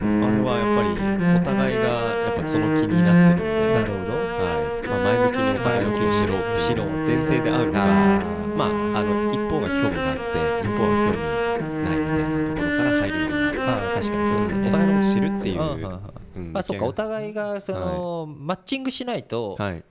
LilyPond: \new Staff \with { instrumentName = "cello" } { \time 4/4 \tempo 4 = 124 gis,4 gis4 g8 f8 g8 a8 | ais4 dis4 f4 a4 | ais2 b4 c'8 ais8 | gis4 ais4 dis2 |
g4 gis2. | cis'8 c'8 ais4 gis4 ais4 | dis2 d'4 dis'8 d'8 | c'8 ais8 gis4 g2 | }